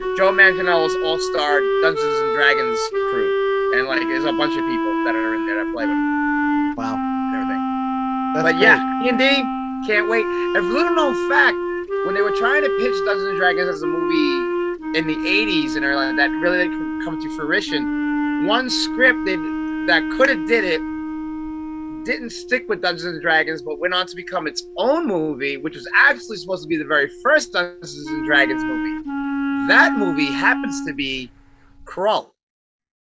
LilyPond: \new Staff \with { instrumentName = "clarinet" } { \time 4/4 \tempo 4 = 62 fis'4. g'8 a'4 g'4 | e'2 d'4 c'4~ | c'2~ c'16 f'4.~ f'16~ | f'16 g'2 f'4 dis'8.~ |
dis'2~ dis'16 d'4 dis'8.~ | dis'2. f'4~ | f'1~ | f'4 dis'4 cis'2 | }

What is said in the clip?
Joe Manganiello's All Star Dungeons and Dragons crew, and like there's a bunch of people that are in there that play with him Wow. everything. That's but yeah, great. D and D can't wait. A little known fact: when they were trying to pitch Dungeons and Dragons as a movie in the '80s and everything like that, really didn't come to fruition. One script that that could have did it didn't stick with Dungeons and Dragons, but went on to become its own movie, which was actually supposed to be the very first Dungeons and Dragons movie. That movie happens to be Krull.